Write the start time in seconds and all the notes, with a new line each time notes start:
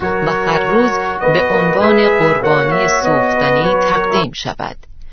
0.00 F#3 F#4 A#4 C#5
1.19 B3 B4 D#5
1.49 A#3
1.79 G#3 G#4 E5
2.41 A#3 F#4 C#5 F#5
2.71 E5
3.01 B3 D#5
3.34 B4
3.61 F#3 C#5
3.94 A#4
4.09 E4